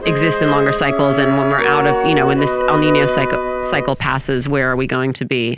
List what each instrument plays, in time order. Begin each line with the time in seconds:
0.00 bassoon G#3, clarinet G#4, oboe C5, flute D#5
0.80 bassoon C#4, oboe C#5, flute E5
1.57 bassoon A#3, clarinet F#4, flute F#5
2.36 bassoon B3, oboe B4, flute D#5